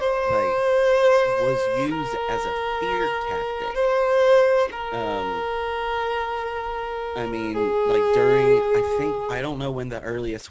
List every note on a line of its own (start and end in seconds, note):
0.00 1.87 C5
1.90 3.75 A#4
3.75 4.68 C5
4.71 7.52 A#4
7.52 9.40 G#4